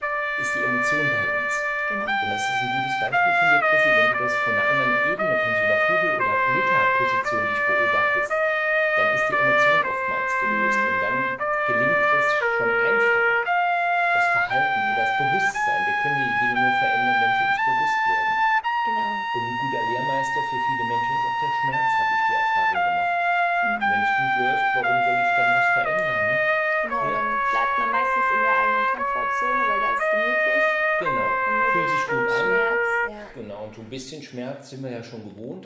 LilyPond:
\new Staff \with { instrumentName = "trumpet" } { \time 4/4 \tempo 4 = 58 d''2 g''4 f''8 dis''8 | d''4 dis''4 c''4 d''4 | dis''4 d''8 c''4. d''4 | ais'4 f''4 g''4 gis''4 |
g''4 a''4 ais''2~ | ais''4 a''4 f''4 g''4 | f''4 dis''4 cis''4 c''4 | cis''4 dis''4 c''4 ais'4 | }